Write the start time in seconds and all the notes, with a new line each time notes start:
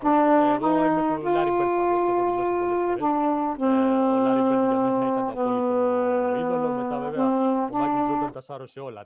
0.02 D4
0.59 D#4
1.20 F4
2.97 D4
3.56 C4
5.33 B3
7.12 C4
7.70 D4